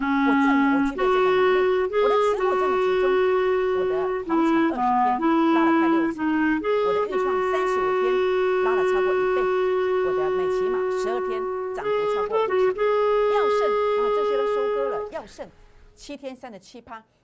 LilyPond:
\new Staff \with { instrumentName = "clarinet" } { \time 4/4 \tempo 4 = 127 cis'2 fis'2 | gis'4 fis'2.~ | fis'4 e'4 b4 e'4~ | e'4 dis'4 gis'4 fis'4~ |
fis'1~ | fis'1~ | fis'4 gis'4 a'8 fis'8 gis'4~ | gis'1 | }